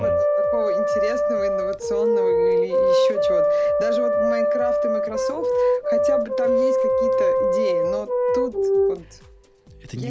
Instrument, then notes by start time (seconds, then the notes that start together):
horn
0.00 D5
1.80 A#4
2.69 C5
3.14 D5
5.12 C5
5.37 B4
5.83 D5
6.28 C5
8.07 B4
8.53 G4